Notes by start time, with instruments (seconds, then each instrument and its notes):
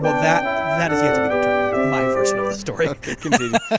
0.00 tuba B3, trombone D4, horn D5, trumpet G5
0.40 tuba C#4, trombone E4, horn E5
0.87 tuba D4, trombone A4, horn D5, trumpet F#5
1.10 tuba C4
1.29 tuba B3, trombone G4, trumpet G5
1.72 tuba C4, trumpet E5
1.95 horn C5
2.15 tuba G3, trumpet D5
2.36 horn B4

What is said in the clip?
Well, that that is yet to be determined with my version of the story. Okay, continue.